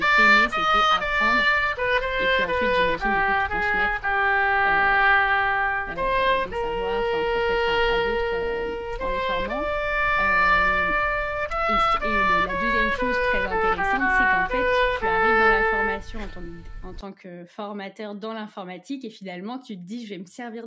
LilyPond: \new Staff \with { instrumentName = "oboe" } { \time 4/4 \tempo 4 = 120 d''4 dis''4 d''4. b'8 | c''4 b'4 g'4 gis'4 | g'1 | c''4 ais'2.~ |
ais'2 c''4 d''4~ | d''2. e''4 | d''4 cis''4 b'4 a'8 g'8 | fis'4 b'4 a'2 | }